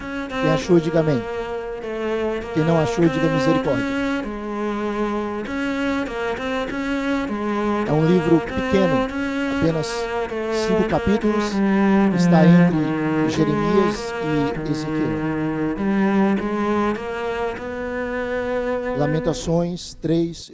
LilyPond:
\new Staff \with { instrumentName = "cello" } { \time 4/4 \tempo 4 = 99 cis'8 c'8 ais2 a4 | ais4 c'4 cis'4 gis4~ | gis4 cis'4 ais8 c'8 cis'4 | gis4 ais4 c'4 cis'4 |
ais4 a4 ais8 gis8 g4 | f4 dis4 gis4 ais4 | dis2 g4 gis4 | ais4 b2. | }